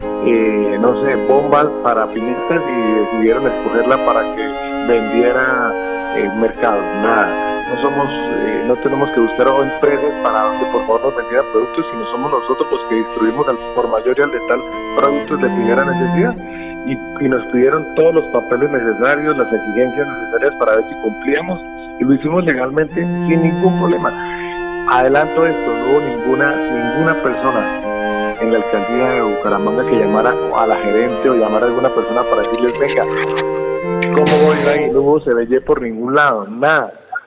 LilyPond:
<<
  \new Staff \with { instrumentName = "violin" } { \time 4/4 \tempo 4 = 55 gis'2 cis''4 dis''4 | f''4 g''4 gis''2 | g''4 a''4 ais''2~ | ais''4 c'''4 a''4 g''4~ |
g''1~ | g''4 a''2 f''4 | g''4 gis''8 g''8 f''4 dis''4 | f''8 dis''8 d''4 c''2 | }
  \new Staff \with { instrumentName = "saxophone" } { \time 4/4 dis'2 ais'4 gis'4~ | gis'4 ais'4 gis'4 ais'4~ | ais'4 c''4 d''2~ | d''4 c''2.~ |
c''1~ | c''2. ais'4~ | ais'4 dis''8 c''8 d''4 ais'4 | c''4 ais'2 a'4 | }
  \new Staff \with { instrumentName = "horn" } { \time 4/4 c'2 f'4 dis'4 | cis'2 dis'4 ais4 | dis'2 f'2~ | f'4 e'4 f'4 e'4~ |
e'1~ | e'4 f'2. | dis'2 ais'8 gis'8 g'4 | f'2 g'4 f'8 dis'8 | }
  \new Staff \with { instrumentName = "cello" } { \time 4/4 gis2 ais4 c'4 | cis'4 ais4 c'4 d'4 | dis'4 c'4 ais2~ | ais4. a8 g8 f8 c'4~ |
c'1~ | c'4 f4 f'4 d'4 | dis'8 d'8 c'8 gis8 ais4 dis4 | a4 ais4 dis4 f4 | }
>>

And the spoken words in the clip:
eh, no sé, bombas para piñatas y decidieron escogerla para que vendiera eh, mercados, nada. No somos, eh, no tenemos que buscar empresas para que por favor nos vendieran productos, sino somos nosotros los que distribuimos al, por mayor y al tal productos de primera necesidad. Y, y nos pidieron todos los papeles necesarios, las exigencias necesarias para ver si cumplíamos y lo hicimos legalmente sin ningún problema. Adelanto esto, no hubo ninguna, ninguna persona en la alcaldía de Bucaramanga que llamara a la gerente o llamara a alguna persona para decirles, venga, ¿Cómo voy ahí? No hubo CBY por ningún lado, nada.